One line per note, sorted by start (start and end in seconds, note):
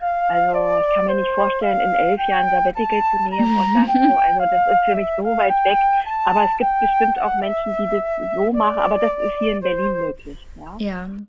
0.00 0.54 F5
0.54 1.08 D5
1.08 1.61 C5
1.61 2.16 F5
2.16 2.71 G5
2.75 3.30 A5
3.30 3.85 A#5
3.86 4.39 G5
4.39 4.94 F5
4.94 5.21 E5
5.23 5.48 F5
5.48 6.03 G5
6.04 6.59 A5
6.60 7.14 G5
7.14 7.41 F#5
7.41 8.51 E5
8.52 9.61 D5
9.61 10.16 C5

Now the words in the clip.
Also ich kann mir nicht vorstellen, in elf Jahren Sabbatical zu nehmen und dann so, also das ist für mich so weit weg. Aber es gibt bestimmt auch Menschen, die das so machen, aber das ist hier in Berlin möglich. Ja. ja.